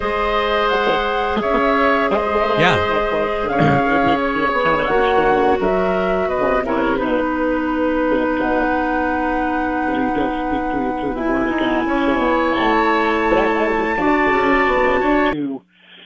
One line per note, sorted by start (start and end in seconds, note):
0.00 1.41 G#3
0.00 4.88 G#4
0.00 1.39 C5
0.00 0.68 D#5
0.68 1.38 F#5
1.40 2.11 C#4
1.40 2.10 C#5
1.40 2.10 E5
2.10 3.48 G#3
2.10 3.50 C5
2.10 3.48 D#5
3.48 4.52 C#4
3.48 5.59 C#5
3.48 4.18 F5
4.20 4.85 C#5
4.52 4.87 B3
4.85 5.57 A#3
4.85 6.63 F#4
4.85 5.55 F#5
5.59 6.26 F#3
5.59 6.28 A#4
5.59 6.29 E5
6.26 11.14 B3
6.26 6.63 B4
6.26 6.64 D#5
6.65 6.96 E4
6.65 6.99 A#4
6.65 6.96 C#5
6.96 11.15 D#4
6.96 8.35 B4
6.96 11.87 B4
8.39 11.16 F#5
11.14 11.48 E4
11.14 13.97 E4
11.14 12.54 G#5
11.49 11.83 D#4
11.86 12.18 C#4
11.86 13.96 C#5
12.18 12.53 B3
12.54 13.97 A3
12.54 15.33 A5
13.96 14.32 D4
13.96 15.33 F#4
13.96 15.00 D5
14.32 14.66 C#4
14.66 15.01 B3
15.00 15.33 D4
15.00 15.33 C#5